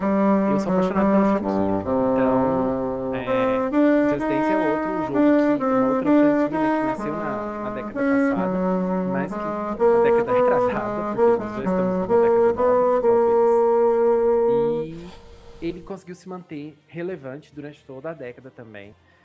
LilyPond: \new Staff \with { instrumentName = "bassoon" } { \time 4/4 \tempo 4 = 129 g4. fis8 g4 g,4 | c2. c'4 | d'4 dis'2 d'4 | c'4 d'4 dis'4 gis4~ |
gis4 cis'4 fis2 | gis4 ais4 b4 gis4 | ais8 gis8 fis4 ais4 b4 | ais1 | }